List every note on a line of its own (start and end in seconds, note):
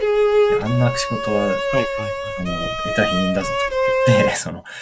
0.00 0.61 G#4
0.65 2.45 C#5
2.45 3.37 D#5
3.40 3.70 C#5
3.70 4.31 C5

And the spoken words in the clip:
いや、あんな仕事は、はいはいはい。その、得た否認だぞとかって言って、その、